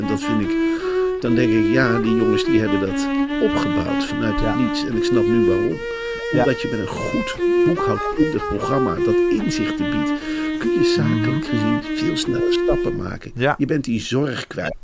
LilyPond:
\new Staff \with { instrumentName = "viola" } { \time 4/4 \tempo 4 = 147 cis'8 d'8 e'4 fis'4 e'4~ | e'8 fis'16 g'16 fis'4 e'8 d'8 cis'4 | d'4. cis'8 d'2 | f'2 ais'2~ |
ais'4 c''4 f'4 g'8 gis'8 | ais'8 gis'8 g'4 f'4 dis'4 | d'4 dis'4 f'4 dis'4 | d'4 dis'4 f'2 | }